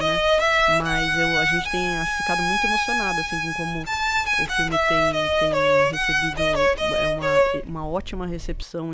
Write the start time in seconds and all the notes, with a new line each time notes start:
0.00 D#5
0.39 E5
0.85 F#5
1.64 G#5
3.86 A5
4.26 G#5
4.48 F#5
4.71 E5
5.12 D#5
5.53 C#5
5.92 F#5
6.36 D#5
6.55 C#5
6.77 D#5
7.21 C#5